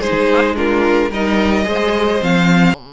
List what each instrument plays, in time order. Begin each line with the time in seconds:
0.00 cello G#3, viola D#4, violin G#4 C5
0.55 viola D4, violin F4 A#4
1.10 cello G3, viola D#4, violin A#4 D#5
1.64 cello G#3, viola G#4, violin C5
2.21 cello F3, viola C4, violin F5